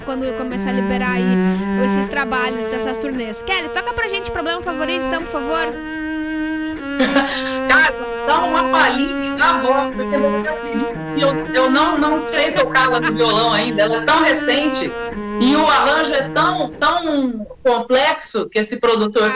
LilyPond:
\new Staff \with { instrumentName = "cello" } { \time 4/4 \tempo 4 = 115 ais8 a8 g4 fis4 g4 | a2 ais2~ | ais4 c'4 ais4 dis'4~ | dis'4 cis'4 c'4 ais4 |
c'4 cis'4 c'4 gis4 | ais4 dis4 dis'4 ais4 | dis2. dis'8 d'8 | c'8 ais8 gis4 ais4 dis4 | }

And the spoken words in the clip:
Quando eu começar a liberar aí esses trabalhos, essas turnês. Kelly, toca pra gente problema favorito, então, por favor. Cara, eu vou dar uma palhinha na voz, porque você acredita que eu, eu não, não sei tocar ela no violão ainda, ela é tão recente. E o arranjo é tão, tão complexo que esse produtor ah.